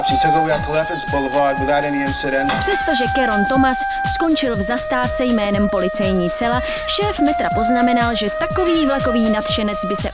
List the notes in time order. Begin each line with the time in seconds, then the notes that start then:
0.00 G5
0.48 G#5
2.37 G5
4.30 D#5
7.16 F5
8.10 D#5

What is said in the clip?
Přestože Keron Thomas skončil v zastávce jménem policejní cela, šéf metra poznamenal, že takový vlakový nadšenec by se